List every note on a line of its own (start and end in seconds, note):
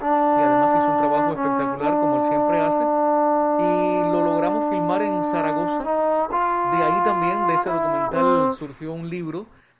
0.00 1.34 D4
1.34 1.78 C#4
1.78 5.84 D4
5.84 6.29 D#4
6.31 7.66 F4
7.66 8.11 E4
8.11 8.57 C4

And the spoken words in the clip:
que además hizo un trabajo espectacular como él siempre hace y lo logramos filmar en Zaragoza. De ahí también, de ese documental, surgió un libro,